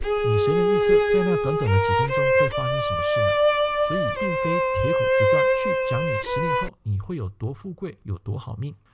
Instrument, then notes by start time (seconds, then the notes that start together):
violin
0.03 G#4
1.66 A#4
2.08 C5
2.52 D5
4.16 C5
6.25 B4